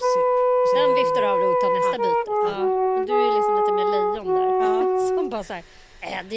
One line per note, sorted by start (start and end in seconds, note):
0.00 1.96 B4
1.96 2.24 A#4
2.24 2.52 G#4
2.53 3.05 F#4
3.05 4.18 G#4
4.22 5.34 F#4